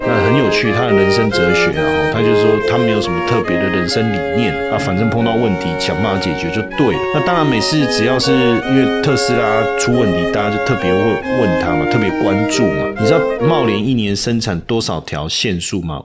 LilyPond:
<<
  \new Staff \with { instrumentName = "trumpet" } { \time 4/4 \tempo 4 = 139 c''4. d''8 dis''4 f''4 | g''4 c''2 cis''4 | dis''4 f''2. | fis''2.~ fis''8 gis''8 |
ais''2 gis''4 fis''4~ | fis''4 f''2 dis''4 | f''4 g''4 gis''4 f''4 | g''8 f''8 dis''4 f''8. dis''16 cis''4 | }
  \new Staff \with { instrumentName = "violin" } { \time 4/4 g'4 gis'4 ais'4 c''8 d''8 | dis''4 gis'4 c''4 ais'4 | gis'1 | ais'2.~ ais'8 b'8 |
cis''4 dis''2 cis''4 | dis''4 cis''2 dis''4 | cis''2 c''4 ais'4~ | ais'2 c''4 ais'4 | }
  \new Staff \with { instrumentName = "horn" } { \time 4/4 dis'4. f'8 g'4 gis'4 | ais'4 dis'4 f'2 | dis'4 cis'2.~ | cis'1 |
fis'2 gis'4 ais'4 | gis'1~ | gis'4 ais'4 dis'4 f'4 | dis'2 c'4 f'4 | }
  \new Staff \with { instrumentName = "tuba" } { \time 4/4 c'8 ais8 gis4 g4 f4 | dis4 gis4 a4 ais4 | c'4 cis'2 cis4 | fis1 |
fis'8 f'8 dis'8 cis'8 b4 ais4 | c'4 cis'2 c'4 | cis'4 ais4 c'4 d'4 | dis'4 g4 a4 ais4 | }
>>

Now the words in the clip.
那很有趣，他的人生哲学啊哈，他就是说他没有什么特别的人生理念啊，反正碰到问题想办法解决就对了。那当然每次只要是因为特斯拉出问题，大家就特别会。问他嘛，特别关注嘛？你知道茂联一年生产多少条线束吗？